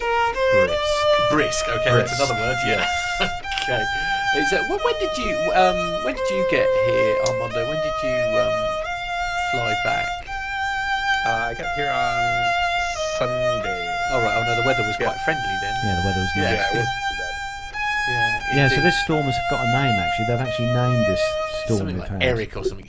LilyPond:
\new Staff \with { instrumentName = "violin" } { \time 4/4 \tempo 4 = 88 ais'8 c''8 d''4 dis''4 f''4~ | f''4 g''2 dis''4~ | dis''4 c''2 dis''4~ | dis''4 f''2 g''4~ |
g''4 f''2 dis''4 | f''2 g''2~ | g''2 gis''4 g''4 | f''2 dis''2 | }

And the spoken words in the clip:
brisk. brisk. Okay, Brisk, that's another word. Yeah. yes. okay. Is that, wh- when did you um, when did you get here, Armando? When did you um, fly back? Uh, I got here on Sunday. Oh right. Oh no, the weather was Yeah. quite friendly then. Yeah, the weather was nice. Yeah. yeah, it wasn't too bad. Yeah, Yeah, so this storm has got a name. Actually, they've actually named this storm. something like. Erik or something.